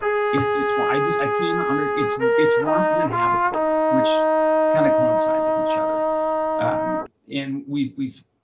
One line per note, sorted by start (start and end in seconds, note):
0.01 2.20 G#4
2.20 2.64 A#4
2.66 3.10 D#4
3.11 3.53 F4
3.53 7.06 D#4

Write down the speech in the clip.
It, it's warm. I just I can't under it's it's warmth and then habitat, which kind of coincide with each other. Um, and we we've